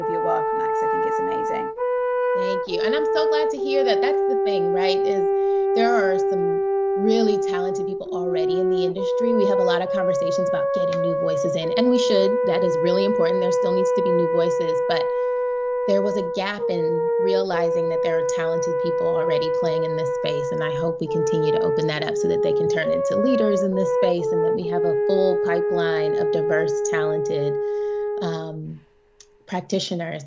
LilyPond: \new Staff \with { instrumentName = "horn" } { \time 4/4 \tempo 4 = 67 a'2 b'4 a'4 | g'1~ | g'4 fis'4 b'4 cis''4~ | cis''4 b'2.~ |
b'2~ b'8 ais'4 b'8~ | b'2.~ b'8 a'8~ | a'8 gis'4 cis''4 b'8 a'8 gis'8~ | gis'1 | }